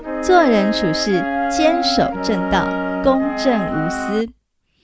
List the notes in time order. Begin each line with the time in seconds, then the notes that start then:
0.00 C4 D#4 G#4 D#5
1.05 C#4 F5
1.62 C4
2.10 F#3 C#4 A#4 D#5
3.18 G#3 C4 G#4
3.71 F#4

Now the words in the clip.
做人处事，坚守正道，公正无私，